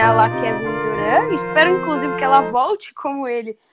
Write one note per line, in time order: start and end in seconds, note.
0.00 0.32 A#2
0.00 0.31 D4
0.00 0.63 F4
0.00 1.27 D5
0.31 0.62 C3
0.31 0.62 D#4
0.62 0.94 D3
0.62 1.58 F4
0.62 1.91 A#4
0.96 1.26 D#3
1.26 2.54 F3
1.26 2.55 C5
1.58 1.90 C4
1.91 2.21 F4
1.91 2.55 A4
2.21 2.53 D#4